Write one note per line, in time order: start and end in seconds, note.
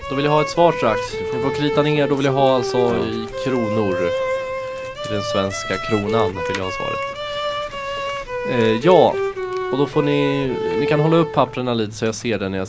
0.00 0.54 C#5
0.54 1.09 B4
1.10 2.21 A4
2.23 3.31 G4
3.31 4.95 C5
4.95 5.49 D5
5.49 6.05 E5
6.05 6.33 A4
6.33 6.61 B4
6.62 7.14 C#5
7.14 7.69 D5
7.70 8.25 C#5
8.25 8.80 B4
8.81 9.09 A4
9.11 9.36 G4
9.36 9.91 F#4
9.92 10.46 B4
10.46 11.56 A4